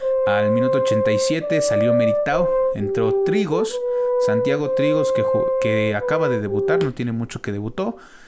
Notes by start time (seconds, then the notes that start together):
0.00 C5
1.40 D5
2.30 C5
2.78 G4
3.48 A4
3.69 B4
4.62 C5
5.98 B4
6.47 G4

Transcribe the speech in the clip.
Al minuto 87 salió Meritao, entró Trigos, Santiago Trigos que, que acaba de debutar, no tiene mucho que debutó.